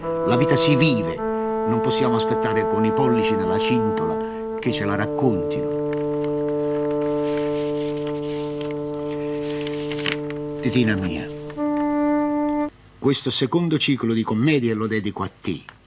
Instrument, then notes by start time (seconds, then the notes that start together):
bassoon
0.00 E3
1.15 A3
4.63 D3
11.55 D4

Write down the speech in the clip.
La vita si vive, non possiamo aspettare con i pollici nella cintola che ce la raccontino. Titina mia, questo secondo ciclo di commedie lo dedico a te